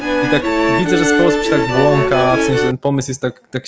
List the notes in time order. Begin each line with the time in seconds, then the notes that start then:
0.00 B3 D4 B4 G#5
0.40 A3 E4 C#5 A5
0.81 D4 A4 F#5
1.26 A5
1.45 C#4 E4
1.68 B3 F#4 D5
1.88 A3 C#5
2.10 B3 D5 G#5
2.30 C#4 E4 A4
2.51 D4 F#4 F#5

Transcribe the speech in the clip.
I tak widzę, że sposób się tak błąka, w sensie ten pomysł jest tak, tak